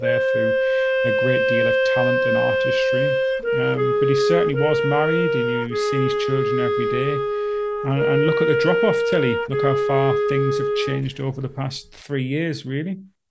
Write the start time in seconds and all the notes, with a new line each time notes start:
0.00 C5
3.42 A#4
3.76 G#4
4.53 A#4
5.69 G#4
7.95 A#4
9.49 G#4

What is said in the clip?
there through a great deal of talent and artistry. Um, but he certainly was married, and you've seen his children every day and, and look at the drop off, Tilly. Look how far things have changed over the past three years, really.